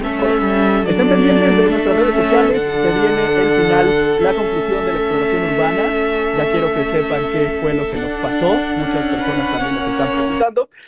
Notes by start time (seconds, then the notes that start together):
0.00 A3 C#4 A4 E5
0.41 G3
0.82 F#3 D4 D5
1.69 A3 E5
2.11 C#4
2.50 D3 D4 F#5
4.19 A3 C#4 E5
7.93 D4 F#5
8.77 C#4
9.19 B4
9.59 A#3 C#4 C#5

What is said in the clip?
mejor. Estén pendientes de nuestras redes sociales. Se viene el final, la conclusión de la exploración urbana. Ya quiero que sepan qué fue lo que nos pasó. Muchas personas también nos están preguntando.